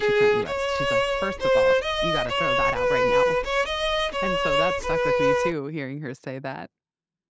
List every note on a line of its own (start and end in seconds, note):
0.00 0.45 G#4
0.46 1.38 C#5
1.39 1.81 C5
1.81 2.27 D#5
2.29 2.74 C#5
2.74 3.43 B4
3.44 3.65 C#5
3.65 4.11 D#5
4.12 4.80 C#5
4.83 5.51 B4